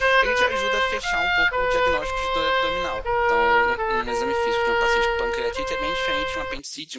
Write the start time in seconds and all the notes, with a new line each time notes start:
0.00 C5
0.24 B4
0.49 C5
1.02 F5
1.51 B4
2.01 C5
3.04 A#4
3.77 A4
4.06 A#4
5.54 C5